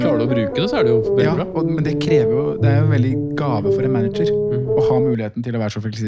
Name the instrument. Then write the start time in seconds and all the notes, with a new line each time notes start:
tuba
0.00 D4
0.27 C#4
0.51 B3
0.75 A3
1.05 G3
1.29 F#3
1.54 E3
1.84 D3
2.06 A3
2.59 A2
3.09 D3
3.63 G3
4.12 G#3
4.66 A3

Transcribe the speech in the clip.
Klarer du å bruke det, så er det jo veldig ja, bra. Og, men det krever jo Det er jo en veldig gave for en manager mm. å ha muligheten til å være så